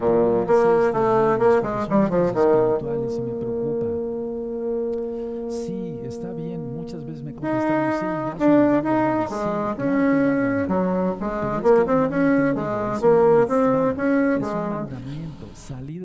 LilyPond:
\new Staff \with { instrumentName = "bassoon" } { \time 4/4 \tempo 4 = 129 ais,4 ais4 a4 ais8 gis8 | g8 f8 dis4 ais2~ | ais1~ | ais1 |
dis'2 d'4 dis'4 | gis4 cis'2 fis4 | gis4 ais8 c'8 cis'4 gis4 | ais4 c'4 cis'4 gis4 | }